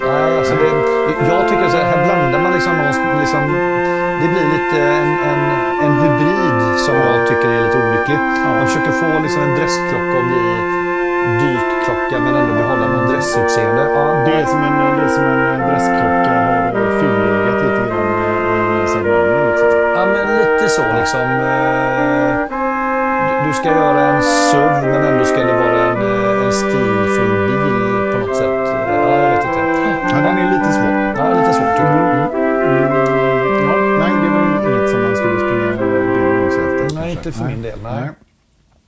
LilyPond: <<
  \new Staff \with { instrumentName = "flute" } { \time 4/4 \tempo 4 = 52 e''4 f''4 g''4 a''4~ | a''2 g''2 | a''2.~ a''8 g''8~ | g''4. f''4 dis''4.~ |
dis''8 d''4 g''2 gis''8~ | gis''8 g''8 f''8 dis''4 d''4.~ | d''8 e''8 f''8 g''4. f''4 | e''4 d''2 c''4 | }
  \new Staff \with { instrumentName = "trumpet" } { \time 4/4 c''1~ | c''4 d''2 c''4~ | c''2~ c''8 d''4.~ | d''8 c''8 ais'8 a'4 ais'4 c''8~ |
c''8 ais'2. c''8~ | c''8 d''4 g'8 a'8 b'4.~ | b'8 c''2 b'8 a'4 | g'8 c''4. b'4 g'4 | }
  \new Staff \with { instrumentName = "clarinet" } { \time 4/4 g'4 f'4. e'8 f'4~ | f'2. e'4 | f'1~ | f'8 e'4 c'4 g'4 f'8~ |
f'4. dis'2~ dis'8~ | dis'8 d'4 dis'8 f'8 g'4.~ | g'4 f'8 e'8 d'4 c'8 d'8 | e'16 f'16 g'4 d'8 g'8 f'8 e'4 | }
  \new Staff \with { instrumentName = "bassoon" } { \time 4/4 c'8 ais8 a8 f8 c'4 f4 | f'8 e'8 d'8 c'8 ais4 c'4 | f4. f'8 e'8 d'8 c'8 ais8~ | ais8 c'4 f4 g4 a8~ |
a8 ais4 dis4 dis'8 d'8 c'8~ | c'8 b4 c'4 g4.~ | g8 c8 d8 e8 f8 g8 a8 b8 | c'4 g2 c4 | }
>>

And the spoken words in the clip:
nej, alltså Nej. Det, jag tycker så här, här blandar man liksom, någon, liksom Det blir lite en, en, en hybrid som Ja. jag tycker är lite olycklig. Ja. Man försöker få liksom en dressklocka att bli dykklocka men ändå behålla någon dressutseende. Ja, Det är, som en, det är som en eh, dressklocka har eh, fullegat lite grann med, med en eh, Submariner liksom. Ja, men lite så Ja. liksom. eh, Du ska göra en SUV men ändå ska det vara en, eh, en stilfull bil på något sätt. Eh, Ja, jag vet inte. Ja, den är lite svår. Ja, lite svårt tycker jag. Mm. Mm, ja, nej, det är väl ing- inget som man skulle springa benen av sig efter. Nej, kanske. inte för min del, nej.